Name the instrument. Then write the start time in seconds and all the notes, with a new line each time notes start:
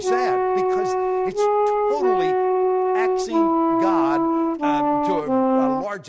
saxophone
0.00 F#4
1.32 G#4
1.96 F#4
3.26 E4
4.56 D4
5.23 C4